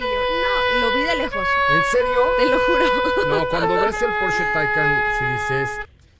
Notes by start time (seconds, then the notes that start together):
0.00 B4
1.31 C#5
1.99 B4
3.61 A4
3.91 G#4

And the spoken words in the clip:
Y yo, no, lo vi de lejos, ¿En serio? te lo juro. No, cuando ves el Porsche Taycan, si dices,